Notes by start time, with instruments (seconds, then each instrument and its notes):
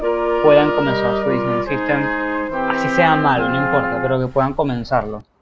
0.00 bassoon A#3, clarinet F4, oboe A#4, flute D5
0.41 bassoon G#3
0.83 bassoon G3, clarinet G4, flute D#5
1.24 clarinet F4, flute D5
1.65 bassoon G#3, clarinet D#4, oboe G#4, flute C5
2.48 bassoon E3, clarinet C4, oboe G4
3.34 bassoon F3, oboe F4, flute G#4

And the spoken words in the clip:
puedan comenzar su Design System, así sea mal, no importa, pero que puedan comenzarlo